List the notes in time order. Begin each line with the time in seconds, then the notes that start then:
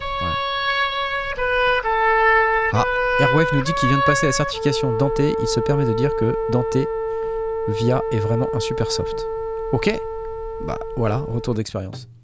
0.00 C#5
1.37 B4
1.83 A4
2.74 B4
3.64 C#5
4.52 A4